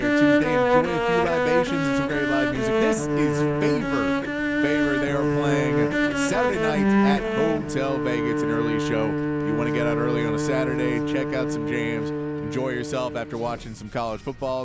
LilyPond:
\new Staff \with { instrumentName = "cello" } { \time 4/4 \tempo 4 = 142 d'4 b4 ais4 b4 | cis'4 d'4 a4 d4~ | d4 cis'4 d'2 | d2 d'8 cis'8 b8 a8 |
g4 a4 d2~ | d1~ | d1~ | d1 | }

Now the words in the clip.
or Tuesday. Enjoy a few libations and some great live music. This is Favor. Favor, they are playing Saturday night at Hotel Vegas, It's an early show. You want to get out early on a Saturday, check out some jams, enjoy yourself after watching some college football